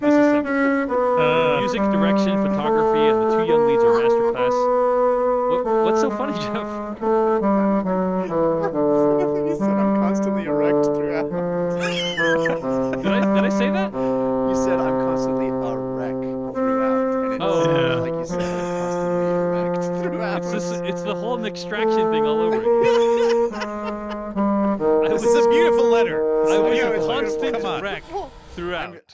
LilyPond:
\new Staff \with { instrumentName = "bassoon" } { \time 4/4 \tempo 4 = 69 d'8 cis'8 b4 g4 a4 | ais4 b4. a8 gis4 | a8 g8 fis8 e8 d4 g4 | d4 f4 e8 c8 g4 |
c2. c'4 | e4 f2.~ | f4 a4 ais4 gis4 | g8 dis8 ais4 dis2 | }